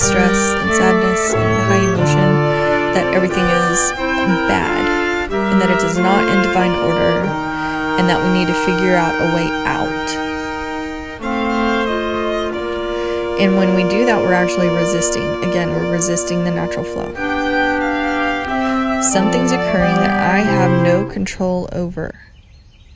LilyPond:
<<
  \new Staff \with { instrumentName = "violin" } { \time 4/4 \tempo 4 = 91 g''4 e''2 d''4~ | d''4 g''2 f''4 | e''4 f''4 d''4 g''4~ | g''1~ |
g''4 f''4 dis''4 d''4~ | d''1~ | d''2 g''4 f''4 | e''4 d''2 c''4 | }
  \new Staff \with { instrumentName = "oboe" } { \time 4/4 d''2 cis''4 a'4~ | a'4 d''4 c''8 ais'8 a'4 | ais'4 c''4 ais'2~ | ais'1~ |
ais'4 c''2 ais'4~ | ais'1~ | ais'2 g'2~ | g'4 a'4 g'2 | }
  \new Staff \with { instrumentName = "clarinet" } { \time 4/4 ais'4 a'4. g'8 f'4~ | f'2 e'4 f'4 | g'4 f'2 dis'4~ | dis'1~ |
dis'4 c'4 f'2~ | f'1~ | f'2 d'2 | c'4. b16 a16 b4 e'4 | }
  \new Staff \with { instrumentName = "double bass" } { \time 4/4 g4 a4 a,4 d4 | d'8 c'8 b4 c'4 d'4 | g4 a4 ais4 dis4~ | dis2. dis'4~ |
dis'4 a2 ais4~ | ais1~ | ais2 b2 | c'4 f4 g4 c4 | }
>>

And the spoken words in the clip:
stress and sadness and high emotion, that everything is bad and that it is not in divine order and that we need to figure out a way out. And when we do that, we're actually resisting. Again, we're resisting the natural flow. Something's occurring that I have no control over.